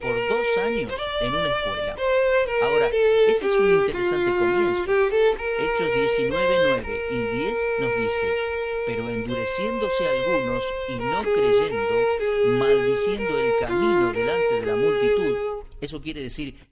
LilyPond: \new Staff \with { instrumentName = "violin" } { \time 4/4 \tempo 4 = 123 ais'4.~ ais'16 c''16 d''2 | c''4 ais'4 a'4 g'4 | f'2 g'8 a'8 ais'4~ | ais'4 c''4 ais'2~ |
ais'2. c''4~ | c''2~ c''8 ais'8 gis'4 | ais'4 gis'2 ais'4 | f'4 ais'4 gis'2 | }